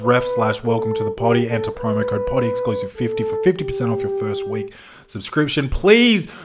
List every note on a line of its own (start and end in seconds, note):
0.00 0.59 B4
0.63 1.17 A4
1.17 1.46 G4
1.49 1.75 A4
1.75 2.92 B4
2.95 3.53 A4
3.55 4.72 G4